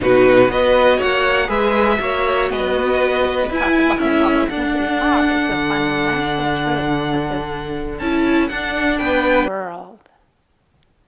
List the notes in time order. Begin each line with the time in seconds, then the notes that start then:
0.00 B2 D#4 F#4 B4
0.48 B3 F#4 B4 D#5
0.97 A#3 C#5 F#5
1.47 G#3 G#4 B4 E5
1.99 A#3 F#4 C#5
2.49 B3 B4 D#5
3.49 E4 G#5
3.98 C#4 A4 E5
4.48 D4 F#5
5.51 D3
7.98 C#4 E4 A5
8.48 D4 F#5
8.98 B3 B4 G5